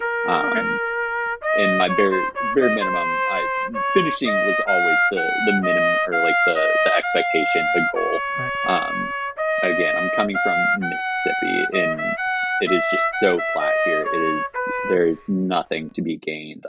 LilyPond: \new Staff \with { instrumentName = "trumpet" } { \time 4/4 \tempo 4 = 128 ais'2. dis''4 | cis''8 c''8 cis''8 dis''8 c''2 | cis''4 dis''4 f''4 fis''4 | dis''4 f''4 dis''4 f''4~ |
f''4 cis''2. | dis''2 f''4 fis''4~ | fis''4 dis''8 e''8 fis''4 e''4 | fis''8 e''8 dis''4 cis''4 b'4 | }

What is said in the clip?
Um, Okay. And my bare bare minimum, I finishing was always the the minimum or like the the expectation, the goal. Right. Um, again, I'm coming from Mississippi, and it is just so flat here. It is there's nothing to be gained.